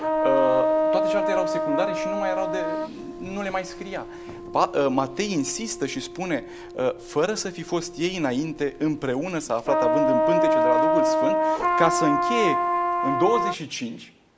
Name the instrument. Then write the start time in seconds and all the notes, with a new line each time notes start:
trombone
0.00 D#4
2.89 F4
9.66 D#4
11.61 F4